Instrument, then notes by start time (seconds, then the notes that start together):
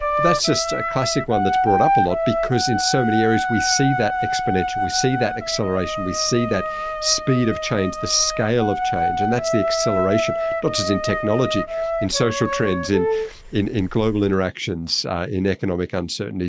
flute
0.00 D5
0.43 E5
1.28 F#5
1.65 G5
2.08 E5
2.48 F#5
5.40 E5
5.60 D#5
8.55 F#5
9.36 E5
10.62 D#5
11.66 E5
12.12 C#5
12.90 A4